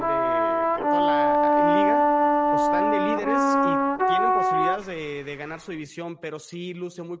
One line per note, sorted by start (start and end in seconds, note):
0.00 0.80 E4
0.81 3.21 D4
3.21 3.99 C#4
3.99 4.79 F#4